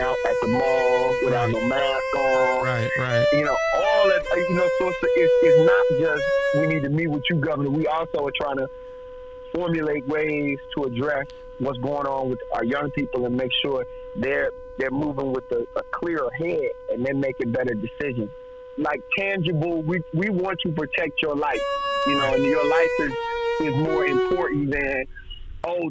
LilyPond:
\new Staff \with { instrumentName = "violin" } { \time 4/4 \tempo 4 = 78 b'2 c''2 | d''8 e''8 d''8 c''4 b'4. | cis''4 b'2.~ | b'1~ |
b'1~ | b'1~ | b'1 | cis''4 b'4 ais'4 fis'4 | }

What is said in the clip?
out at the mall without Right. no mask on? Right, right. You know, all that, uh, you know, so it's, it's, it's not just we need to meet with you, Governor. We also are trying to formulate ways to address what's going on with our young people and make sure they're they're moving with a, a clearer head and they're making better decisions. Like tangible, we we want to protect your life, you know, and your life is is more important than oh